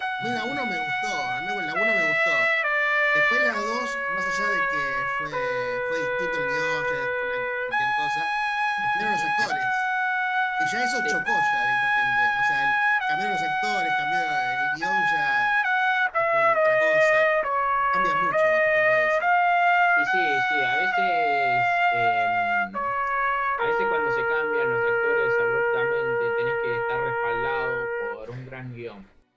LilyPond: \new Staff \with { instrumentName = "trumpet" } { \time 4/4 \tempo 4 = 68 fis''2 e''4 d''4 | cis''2 b'2~ | b'8. gis''2 fis''4~ fis''16~ | fis''8. gis''2 fis''4~ fis''16~ |
fis''8. gis''4 fis''8 e''8 dis''4 cis''16~ | cis''8. dis''4 f''4 fis''4 f''16~ | f''4.~ f''16 cis''4 ais'4~ ais'16~ | ais'1 | }